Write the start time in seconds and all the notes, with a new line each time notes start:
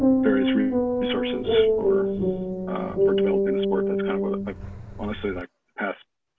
0.00 C4
0.71 B3
1.47 A3
1.82 G3
2.20 F#3
2.95 G3